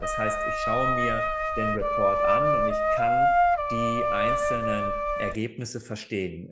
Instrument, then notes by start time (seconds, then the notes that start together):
flute
0.01 D#5
1.80 D5
2.69 D#5
2.97 F5
3.56 D5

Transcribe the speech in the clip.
Das heißt, ich schaue mir den Report an und ich kann die einzelnen Ergebnisse verstehen.